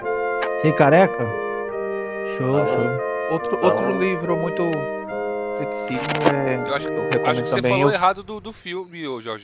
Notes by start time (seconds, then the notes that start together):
0.00 A3 F4 C5 F5
0.43 D#5
0.84 A#3 A#4 D5
1.29 G#3
1.67 G3 G4 D#5
2.53 A3 F4 C5 F5
2.98 D#5
3.39 A#3 A#4 D5
3.79 G#3
4.21 G3 D#4 D#5
5.07 G#3 C5 F5
5.92 A#3 D4 A#4
6.35 G#4
6.74 D#3 A#3 G4 D#5